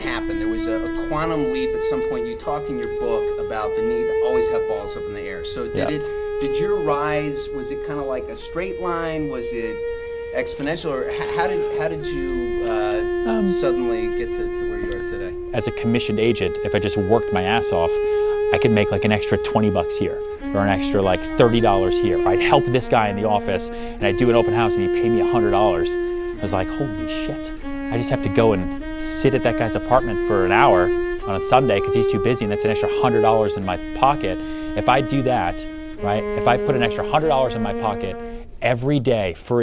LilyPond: \new Staff \with { instrumentName = "viola" } { \time 4/4 \tempo 4 = 50 e'4 a'4 gis'4 a'4 | gis'2. ais'4~ | ais'4 gis'4 f'2~ | f'4 gis'2.~ |
gis'4 cis'8 dis'8 f'4 ais4 | f'2 dis'4 cis'4 | dis'4 f'4 g'4 gis'4 | dis'2 gis4 ais4 | }